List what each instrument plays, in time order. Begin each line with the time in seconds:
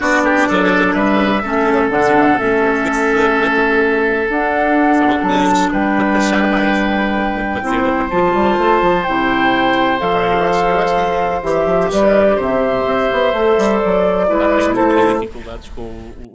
0.00 bassoon B3, clarinet D4, oboe F#4, flute D5
0.24 oboe G4
0.48 bassoon F#3, oboe A4
0.93 bassoon G3, oboe B4, flute E5
1.42 bassoon A3, clarinet C#4, oboe A4
1.89 bassoon D3, clarinet D4, flute F#5
2.37 bassoon A3, clarinet C#4, flute E5
4.28 bassoon D4, clarinet D4, flute F#5
5.22 bassoon F#3, flute A5
5.72 bassoon G3, oboe B4, flute G5
7.61 bassoon C4, clarinet E4, oboe C5
8.10 bassoon F3, clarinet F4, flute A5
8.33 bassoon G3
8.57 bassoon A3
8.81 bassoon F3
9.03 bassoon C3, clarinet E4, flute G5
9.98 bassoon F3, clarinet A4, flute F5
11.42 bassoon E3, clarinet G4, flute E5
11.66 bassoon F3
11.91 bassoon G3, oboe B4, flute D5
12.35 bassoon C3, oboe C5, flute E5
12.85 bassoon C4
13.12 bassoon B3
13.33 bassoon A3, clarinet A4
13.57 bassoon G3
13.79 bassoon F#3, flute D5
14.27 bassoon G#3, clarinet E4, oboe B4
14.75 bassoon A3, oboe A4, flute C5